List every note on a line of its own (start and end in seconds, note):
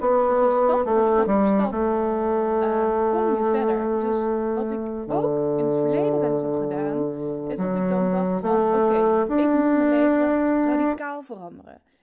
0.00 0.85 B3
0.85 1.26 A3
1.26 1.68 G3
1.71 5.06 A3
5.06 7.57 D3
7.57 8.42 F#3
8.42 9.26 A3
9.28 10.97 D4